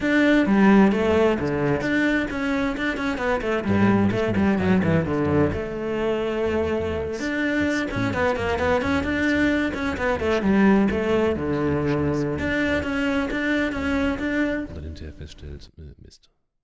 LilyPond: \new Staff \with { instrumentName = "cello" } { \time 4/4 \tempo 4 = 131 d'4 g4 a4 d4 | d'4 cis'4 d'8 cis'8 b8 a8 | g4 a8 g8 fis8 e8 d4 | a2.~ a8. d'16~ |
d'4~ d'16 cis'8 b8 ais8 b8 cis'8 d'16~ | d'4~ d'16 cis'8 b8 a8 g4 a16~ | a8. d2~ d16 d'4 | cis'4 d'4 cis'4 d'4 | }